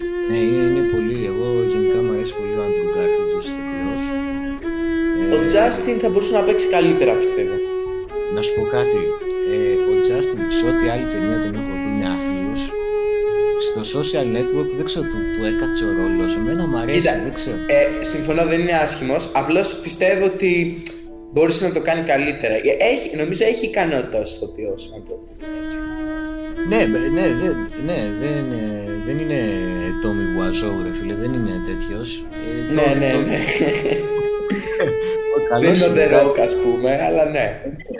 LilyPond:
\new Staff \with { instrumentName = "viola" } { \time 4/4 \tempo 4 = 52 f'4 fis'4 gis'4 cis'4 | e'4 fis'2 gis'4 | fis'4 e'8 dis'8 cis'4 gis'4 | fis'4 e'2 dis'4 |
e'1~ | e'2 dis'4 e'4 | dis'4 e'2. | dis'4 gis'4 a'4 gis'8 fis'8 | }